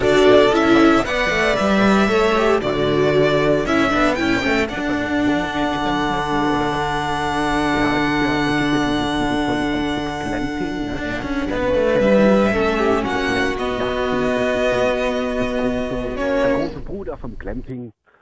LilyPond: <<
  \new Staff \with { instrumentName = "violin" } { \time 4/4 \tempo 4 = 115 d''4 e''4 fis''4 e''4~ | e''4 d''2 e''4 | g''4 fis''2.~ | fis''1~ |
fis''1~ | fis''2. e''4~ | e''4 fis''4 dis''2~ | dis''2. cis''4 | }
  \new Staff \with { instrumentName = "violin" } { \time 4/4 a'2 d''2 | cis''4 a'2.~ | a'1~ | a'1~ |
a'1~ | a'2 b'2 | a'8 g'8 fis'2.~ | fis'1 | }
  \new Staff \with { instrumentName = "viola" } { \time 4/4 fis'4 e'4 b'2 | a'8 g'8 fis'2 e'8 d'8 | e'8 cis'8 d'2.~ | d'1~ |
d'1~ | d'1 | cis'2 b2~ | b2. cis'4 | }
  \new Staff \with { instrumentName = "cello" } { \time 4/4 d'4 cis'4 b8 a8 g4 | a4 d2 cis'8 b8 | cis'8 a8 d'2 d4~ | d1~ |
d1~ | d4 d'8 cis'8 b8 a8 g4 | a4 ais4 b2~ | b2. ais4 | }
>>